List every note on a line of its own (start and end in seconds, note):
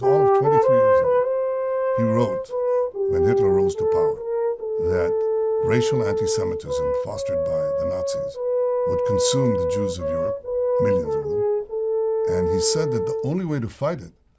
0.01 0.43 G4
0.43 0.62 A4
0.62 1.03 C5
1.03 1.23 B4
1.23 2.48 C5
2.49 2.90 B4
2.94 3.74 G4
3.74 4.16 A4
4.16 4.58 A#4
4.59 6.66 A4
6.66 7.07 B4
7.09 8.34 C#5
8.34 9.98 B4
9.98 10.39 C#5
10.44 11.04 B4
11.04 11.22 A4
11.22 11.64 G#4
11.69 13.35 A4